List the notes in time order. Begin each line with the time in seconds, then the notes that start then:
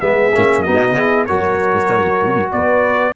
0.00 G#3 B3 G#4 E5
0.34 A#3 C#4
0.62 B3 D#4 F#4 D#5
0.94 E4 G#4
1.25 F#3 F#4 A#4 C#5
2.51 B3 B4 D5